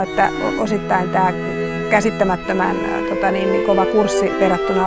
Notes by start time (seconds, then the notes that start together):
0.00 D#3 D#4 F#4 F#5
0.34 C#4
0.63 E3 B3 G#4 E5
2.42 G#3 E4 B4
3.06 A3 C5
3.36 F4 A4
3.66 B3 D5
3.95 G4
4.26 C4 E4 E5
4.55 A#3 G4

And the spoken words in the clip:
että osittain tämä käsittämättömän äh, tota, niin, niin kova kurssi verrattuna